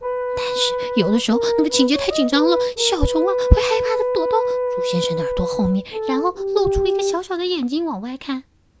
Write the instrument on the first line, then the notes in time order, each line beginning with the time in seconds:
horn
0.01 B4
1.30 A#4
1.69 B4
1.91 C#5
2.09 D#5
2.32 B4
2.76 A#4
2.97 B4
5.91 A4
6.35 G4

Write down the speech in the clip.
但是有的时候那个情节太紧张了，小虫啊会害怕的躲到朱先生的耳朵后面，然后露出一个小小的眼睛往外看。